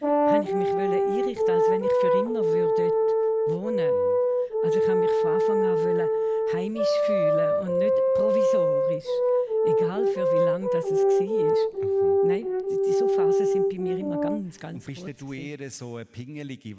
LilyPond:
\new Staff \with { instrumentName = "horn" } { \time 4/4 \tempo 4 = 133 d'4 g'2 a'4 | b'4 a'2. | b'2 a'2~ | a'2. d''4~ |
d''4 c''2. | b'4 a'4 g'8 c''4 b'8 | g'4 a'4 g'4. fis'8 | g'2~ g'8 fis'8 d'4 | }